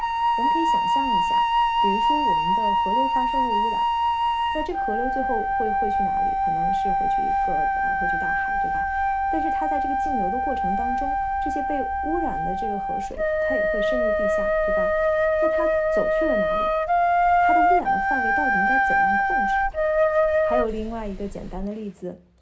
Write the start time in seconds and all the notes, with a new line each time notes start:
0.00 A#5
4.69 G5
13.15 D#5
16.86 F5
17.84 G5
19.73 D#5